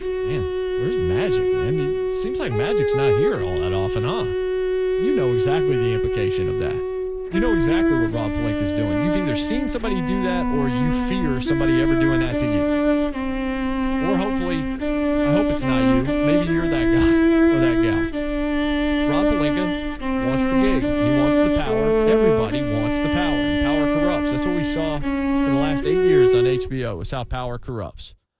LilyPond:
\new Staff \with { instrumentName = "viola" } { \time 4/4 \tempo 4 = 72 fis'2. gis'4 | fis'1~ | fis'8. e'4 d'2 b16~ | b4.~ b16 e'4 d'4 c'16~ |
c'4.~ c'16 d'4 c'8 d'8 e'16~ | e'4.~ e'16 d'2~ d'16 | c'4 d'4 a4 d'4~ | d'2 cis'4 fis'4 | }